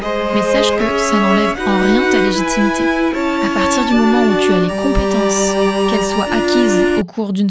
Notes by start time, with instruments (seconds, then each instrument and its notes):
0.00 cello G#3, viola G#4, violin C5 D#5
0.78 cello C#4, violin C#5 E5
1.54 cello D#4, viola F#4, violin B4 F#5
2.34 viola E4, cello E4, violin G#5
3.13 cello C#4, violin C#5 A5
3.90 cello D4, viola F#4, violin D5
4.68 cello G3, viola G4, violin A#5
6.25 cello D4, viola F4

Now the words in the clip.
Mais sache que ça n'enlève en rien ta légitimité. À partir du moment où tu as les compétences, qu'elles soient acquises au cours d'une